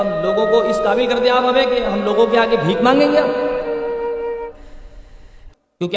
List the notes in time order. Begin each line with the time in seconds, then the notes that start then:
0.00 D#5
0.87 B4
1.81 C#5
2.71 B4
3.62 A#4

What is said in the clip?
ہم لوگوں کو اس قابل کر دیں آپ ہمیں کہ ہم لوگوں کے آگے بھیک مانگیں گے اب کیونکہ